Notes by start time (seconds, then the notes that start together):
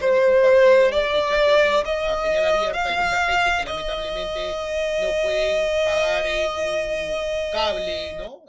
0.00 C5
0.91 D5
1.85 D#5
2.73 F5
3.66 D#5